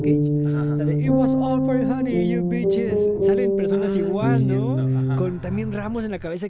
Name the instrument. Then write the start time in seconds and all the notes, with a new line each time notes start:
tuba
0.00 D3
1.07 C4
2.11 F3
2.62 G3
2.89 G#3
3.18 G3
4.21 C3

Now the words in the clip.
Cage. Ajá, ajá, La de It was all for honey, you bitches. Salen personas Ah, sí, igual, ¿no? Con también ramos en la cabeza